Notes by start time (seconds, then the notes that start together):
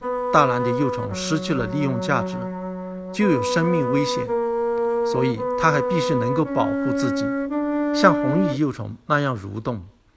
0.01 B3
1.09 F#3
3.19 B3
4.26 A#3
5.36 B3
6.42 C#4
7.49 D4